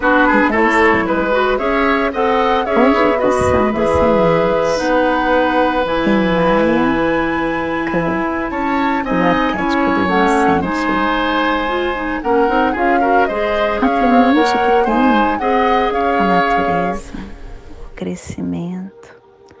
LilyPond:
<<
  \new Staff \with { instrumentName = "flute" } { \time 4/4 \tempo 4 = 113 b'4 cis''4 b'4 e''4 | fis''4 e''4 dis''4 e''4~ | e''4 fis''2 gis''4~ | gis''1 |
a''4 gis''2 fis''4 | gis''2. fis''4 | f''4 dis''4 f''4 fis''4 | gis''4 fis''4 f''2 | }
  \new Staff \with { instrumentName = "oboe" } { \time 4/4 fis'8 gis'8 a'4 b'4 cis''4 | dis''4 cis''4 b'2~ | b'1~ | b'1 |
cis''4 dis''4 cis''2 | c''2. ais'4 | gis'8 ais'8 c''4 cis''2 | c''4 dis''4 cis''2 | }
  \new Staff \with { instrumentName = "clarinet" } { \time 4/4 d'4 e'4. fis'8 gis'4 | a'4 gis'4 fis'4 gis'4~ | gis'4 dis'2 e'4~ | e'1~ |
e'4 dis'4 e'4 cis'4 | dis'2 f'8 dis'8 cis'8 dis'8 | f'8 fis'8 gis'2 ais'4 | dis'4 gis'2. | }
  \new Staff \with { instrumentName = "bassoon" } { \time 4/4 b4 a4 gis4 cis'4 | c'4 cis'8 b4. e4~ | e4 b2 e4~ | e2. e'4 |
cis'4 c'4 cis'4 a4 | gis2. ais8 c'8 | cis'4 gis4 cis'8 c'8 ais4 | gis4 c'4 cis'2 | }
>>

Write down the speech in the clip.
e da estrela. Hoje pulsando a semente em Maya Ka, do arquétipo do inocente a semente que tem a natureza, crescimento,